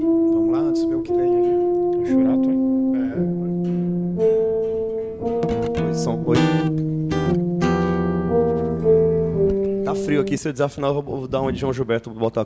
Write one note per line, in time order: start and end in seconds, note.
0.00 1.03 E4
1.08 2.07 F4
2.07 3.10 C4
3.15 4.16 F3
4.16 5.19 A3
5.21 6.21 A#3
6.21 7.25 D#3
7.25 8.28 F3
8.28 8.80 A#3
8.82 9.33 A3
9.33 10.37 G3